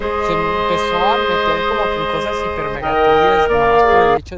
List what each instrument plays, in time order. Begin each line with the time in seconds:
0.00 bassoon G#3, clarinet G#4, oboe C5, flute D#5
2.79 bassoon D#3, clarinet A#4, oboe D#5, flute G5
3.47 bassoon A#3, oboe D5, flute F5
3.84 clarinet G#4